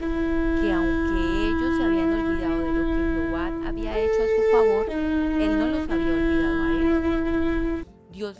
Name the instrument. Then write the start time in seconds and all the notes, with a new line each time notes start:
viola
0.00 E4
3.91 A4
4.87 D#4
5.89 E4